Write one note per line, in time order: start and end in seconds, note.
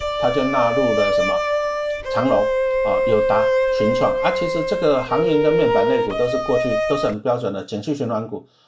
0.00 2.02 D5
2.04 5.08 C5
5.08 6.10 A#4
6.10 7.12 D#5